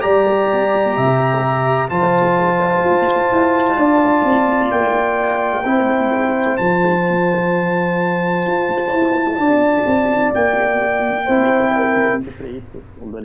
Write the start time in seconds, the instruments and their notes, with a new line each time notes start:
0.00 tuba G3, trombone G4, horn D5, trumpet A#5
0.96 tuba C3, horn E5
1.88 tuba F3, trombone F4, horn C5, trumpet A5
2.84 tuba F4
3.31 tuba E4
3.76 tuba D4, horn D5
4.24 tuba C4
4.70 tuba A#3, trumpet G5
5.64 tuba C4, trombone E4, horn C5
6.57 tuba F3, trombone F4, trumpet A5
8.46 tuba F4
8.91 tuba E4
9.38 tuba D4, horn D5
9.86 tuba C4
10.34 tuba A#3, trumpet G5
11.25 tuba C4, trombone E4, horn C5
11.75 horn A#4